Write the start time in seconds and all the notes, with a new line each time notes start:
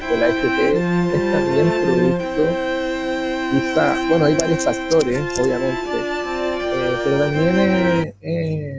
0.00 E4 C5 G5
0.39 C4
0.72 F3 F4 A5
1.12 G3
1.46 A3
1.83 F3
2.19 C4 E4 G5
5.12 F4 A5
5.48 E4
5.84 D4 D5
6.24 C4
6.59 A#3 G5
7.33 C4 E4 C5
7.72 A#4